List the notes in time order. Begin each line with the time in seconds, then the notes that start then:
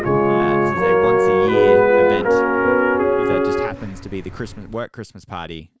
0.00 C#3 G#3 F4 C#5
0.75 F#3 A#3 F#4
1.47 G#3 B3 B4
1.87 F4
2.23 A#3 C#4 F#4 A#4
2.64 B3
2.98 C#4 G#4